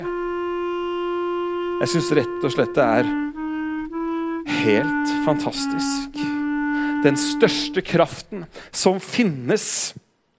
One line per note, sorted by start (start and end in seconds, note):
0.00 2.77 F4
2.77 3.32 D4
3.32 3.87 D#4
3.89 4.43 E4
4.43 5.52 D4
5.52 6.07 C#4
6.14 7.80 D4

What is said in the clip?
Jeg, jeg syns rett og slett det er helt fantastisk. Den største kraften som finnes